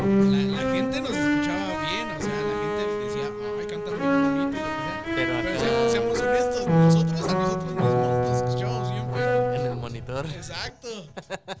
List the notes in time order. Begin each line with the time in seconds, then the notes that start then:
0.00 G3
0.55 C4
1.11 D4
1.66 D#4
2.21 G#3
3.97 C#4
4.52 D#4
5.04 E4
5.61 A#3
6.17 B3
6.67 E3
7.27 F#3
7.80 B2
9.15 B3